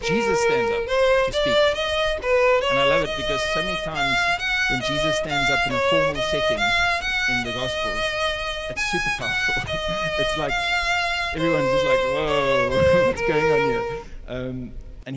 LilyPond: \new Staff \with { instrumentName = "violin" } { \time 4/4 \tempo 4 = 137 ais'2 c''4 d''4 | dis''4 b'4 cis''4 dis''4~ | dis''4 f''4 fis''4 dis''4 | f''4 cis''4 dis''4 f''4 |
fis''4 dis''2. | gis''4 fis''4 dis''2 | f''2 c''2 | cis''4 c''4 ais'2 | }